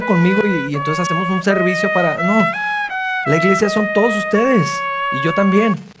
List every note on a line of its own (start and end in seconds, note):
0.00 0.72 B4
0.74 1.46 C#5
1.48 2.17 D#5
2.17 2.53 E5
2.53 2.89 G#5
2.89 3.25 F#5
3.25 3.61 E5
3.62 4.33 D#5
4.33 5.74 C#5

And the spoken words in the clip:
conmigo y, entonces hacemos un servicio para... No, la iglesia son todos ustedes y yo también.